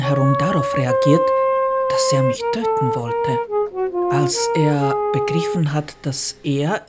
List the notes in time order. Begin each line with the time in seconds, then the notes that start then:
0.00 C#5
0.86 C5
2.37 A#4
2.58 A4
3.04 A#4
3.46 G#4
3.70 F#4
3.89 F4
4.32 A#4
4.76 G#4